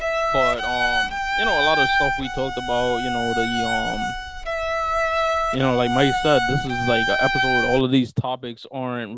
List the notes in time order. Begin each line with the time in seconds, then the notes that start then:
0.00 E5
0.58 F#5
1.10 G5
2.24 F#5
4.45 E5
5.59 F#5
6.68 G5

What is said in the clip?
But um, you know, a lot of stuff we talked about, you know, the um you know, like Mike said, this is like an episode, all of these topics aren't